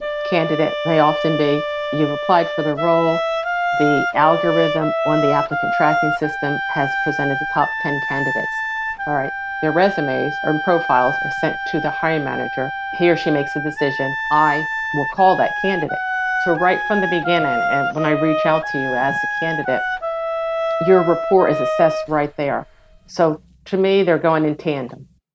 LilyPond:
\new Staff \with { instrumentName = "clarinet" } { \time 4/4 \tempo 4 = 87 d''1 | e''4 f''4 d''4 e''4 | f''4 g''2 a''4~ | a''4 g''2.~ |
g''1 | a''2 gis''4 fis''4 | gis''4 f''4 dis''4 gis''4~ | gis''8 fis''8 e''2 dis''4 | }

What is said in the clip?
candidate may often be you've applied for the role, the algorithm on the applicant tracking system has presented the top 10 candidates. All right. Their resumes or profiles are sent to the hiring manager. He or she makes a decision. I will call that candidate. So, right from the beginning, and when I reach out to you as a candidate, your report is assessed right there. So to me, they're going in tandem.